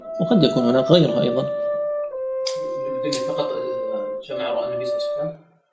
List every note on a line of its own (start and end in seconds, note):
0.00 1.07 E5
1.07 2.11 D5
2.11 4.25 C5
4.29 5.35 D5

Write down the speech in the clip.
وقد يكون هناك غيرها أيضا. الدنيا فقط جمع رؤى النبي صلى الله عليه وسلم؟